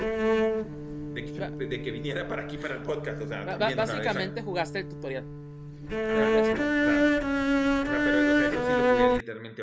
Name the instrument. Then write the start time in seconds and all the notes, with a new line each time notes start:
cello
0.00 A3
0.62 D3
5.90 A3
6.56 D4
7.21 C#4
7.86 D4
8.54 B3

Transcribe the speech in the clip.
de que, de que, viniera para aquí para el podcast. O sea, básicamente jugaste el tutorial de, ese juego. O sea, o sea, pero o sea, eso sí lo jugué literalmente